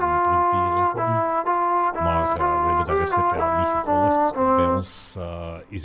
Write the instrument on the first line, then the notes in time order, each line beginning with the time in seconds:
trombone
0.00 F4
0.97 E4
1.45 F4
1.94 E4
2.39 F4
2.88 G4
3.11 F4
3.38 E4
3.85 D4
4.34 C4